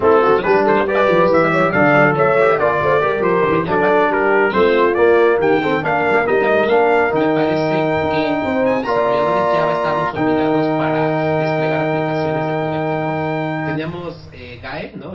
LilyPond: <<
  \new Staff \with { instrumentName = "trumpet" } { \time 4/4 \tempo 4 = 139 a'4 b'8 c''8 d''4 e''4 | f''4 e''4 d''4. c''8~ | c''8 d''4 ais'4 c''4 d''8~ | d''8 g''4 f''4 dis''4 f''8~ |
f''8 g''2.~ g''8 | gis''8 ais''2. g''8~ | g''1~ | g''1 | }
  \new Staff \with { instrumentName = "horn" } { \time 4/4 e'8 fis'8 g'8 a'8 b'4. cis''8 | d''4 cis''4 d''8 c''8 ais'4~ | ais'8 a'4 g'4 f'4.~ | f'8 g'8 a'8 ais'2~ ais'8~ |
ais'2.~ ais'8 c''8~ | c''8 d''2. ais'8~ | ais'1~ | ais'1 | }
  \new Staff \with { instrumentName = "trombone" } { \time 4/4 c'4 d'4 g'2 | a'4. g'8 f'4 g'4~ | g'8 d'2 c'4 ais8~ | ais4 c'8 d'4 dis'4 d'8~ |
d'8 dis'2.~ dis'8~ | dis'8 f'2. dis'8~ | dis'1~ | dis'1 | }
  \new Staff \with { instrumentName = "tuba" } { \time 4/4 a4 g4. f8 e4 | d4 a4 ais8 a8 g8 f8 | e8 fis4 g4 a4 ais8~ | ais8 dis4 ais4 g4 ais8~ |
ais8 dis2 dis'8 d'8 c'8~ | c'8 ais2. dis8~ | dis1~ | dis1 | }
>>